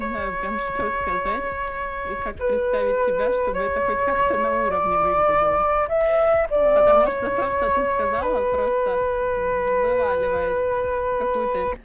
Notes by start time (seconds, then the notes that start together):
0.00 C#5
2.39 B4
3.53 C#5
4.70 D5
5.88 E5
6.50 D5
7.05 C#5
8.21 B4